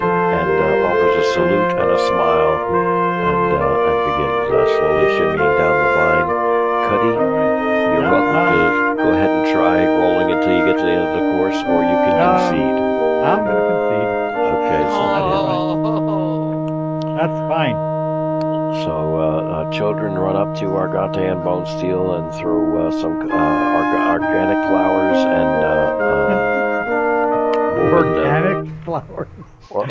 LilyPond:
<<
  \new Staff \with { instrumentName = "trumpet" } { \time 4/4 \tempo 4 = 67 c''2 d''4 c''4 | d''4 dis''4 f''4 d''4 | dis''4 f''4 g''4. f''8 | g''2. f''4~ |
f''4 g''2.~ | g''1~ | g''2 gis''4 g''4~ | g''4 f''4. dis''4. | }
  \new Staff \with { instrumentName = "horn" } { \time 4/4 a'8 ais'8 c''4. ais'4 a'8 | ais'2 c''4 ais'4~ | ais'8 a'8 ais'2.~ | ais'4 d''4 g'4 c''4 |
ais'1~ | ais'1~ | ais'1 | c''2 ais'2 | }
  \new Staff \with { instrumentName = "trombone" } { \time 4/4 f'1~ | f'4 g'4 f'2 | dis'4 f'4 dis'2~ | dis'4 d'4 dis'2 |
d'4 dis'2.~ | dis'1~ | dis'2 f'4 dis'4~ | dis'2 d'4 g'4 | }
  \new Staff \with { instrumentName = "tuba" } { \time 4/4 f8 g8 a8 f8 ais4 f4 | ais4 a8 g8 a4 ais4 | c'4 d'4 dis'2~ | dis'8 d'8 c'8 b8 c'8 ais8 gis4 |
ais4 dis2.~ | dis1~ | dis4 dis'4 d'4 dis'8 d'8 | c'8 ais8 gis4 ais4 dis4 | }
>>